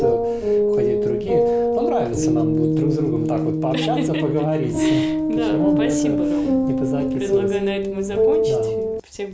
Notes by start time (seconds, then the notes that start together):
0.00 A#3
0.41 G#3
1.27 A#3
2.14 D#3
4.73 D#4
5.58 D4
6.44 C4
7.26 G3
8.14 A3